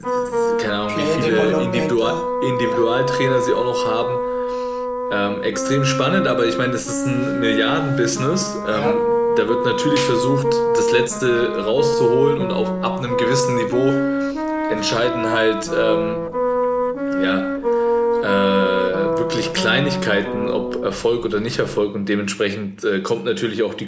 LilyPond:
\new Staff \with { instrumentName = "bassoon" } { \time 4/4 \tempo 4 = 92 b8 ais8 gis4 fis4 b4~ | b1~ | b8 c'2 cis'4.~ | cis'8 gis4 ais4 b4. |
ais4 gis4 ais4 fis4 | b4 cis'4 dis'4 e'4 | e4 b4 cis'4 ais4 | b4 e4 fis4 b,4 | }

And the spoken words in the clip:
keine Ahnung, wie viele Individual, Individualtrainer sie auch noch haben. Ähm, extrem spannend, aber ich meine, das ist ein Milliardenbusiness. Ähm, ja. Da wird natürlich versucht, das Letzte rauszuholen und auf, ab einem gewissen Niveau entscheiden halt, ähm, ja, äh, wirklich Kleinigkeiten, ob Erfolg oder nicht Erfolg und dementsprechend äh, kommt natürlich auch die